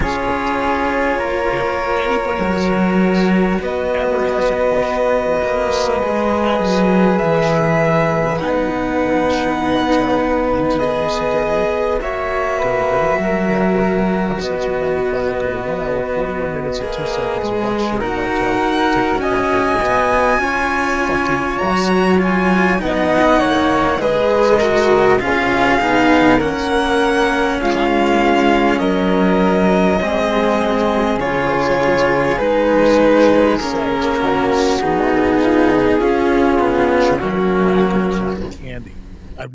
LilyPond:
<<
  \new Staff \with { instrumentName = "violin" } { \time 4/4 \tempo 4 = 50 cis''2. dis''4~ | dis''2 e''4 fis''4~ | fis''4 dis''4 e''2 | dis''2. fis''4 |
gis''2 ais''8 gis''8 fis''4 | dis''4 f''4 fis''4 f''4 | dis''2 cis''4 b'4 | ais'4 gis'2 fis'4 | }
  \new Staff \with { instrumentName = "flute" } { \time 4/4 gis'4 ais'2 b'4~ | b'1~ | b'2 cis''8 b'8 ais'4 | b'2. ais'4 |
dis''4 cis''2 dis''8 cis''8 | b'8 ais'8 gis'4 ais'4 f'4 | ais'4 gis'2.~ | gis'8 fis'4 f'16 dis'16 f'4 cis'4 | }
  \new Staff \with { instrumentName = "cello" } { \time 4/4 f'2 fis'2~ | fis'4 gis'2 dis'4~ | dis'4 gis'4 fis'2~ | fis'2 gis'4 fis'4~ |
fis'4 f'4 fis'8 f'8 dis'4 | gis'8 fis'8 f'8 dis'8 cis'2~ | cis'4 c'4 f'4 dis'4 | cis'4 dis'4 cis'8 b8 ais4 | }
  \new Staff \with { instrumentName = "cello" } { \time 4/4 cis'4 ais4 fis4 b4~ | b8 ais8 gis8 fis8 e4 b4~ | b2 ais4 fis4 | b2 ais8 gis8 dis'4 |
cis'8 b8 cis'4 fis4 b8 ais8 | gis4 cis'8 b8 ais4 gis4 | fis4 gis4 cis4 gis4 | ais4 b4 cis'4 fis4 | }
>>